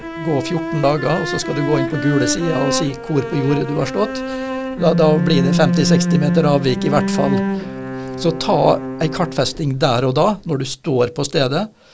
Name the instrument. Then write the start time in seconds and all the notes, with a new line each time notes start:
cello
0.00 E4
0.96 F4
1.42 E4
1.90 D4
2.39 C4
2.86 A#3
3.82 C4
4.77 F3
6.65 G3
7.62 C3